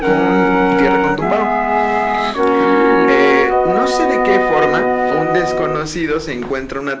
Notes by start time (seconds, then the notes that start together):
0.00 F#3 C#4 A#4 F#5
1.17 G#3 B3 G#4 E5
2.34 A#3 C#4 F#4 C#5
3.47 B3 D#5